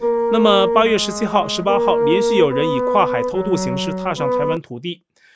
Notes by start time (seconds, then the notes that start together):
0.00 A#3
0.82 G#3
1.66 A#3
2.48 B3
3.33 F#3
4.15 B3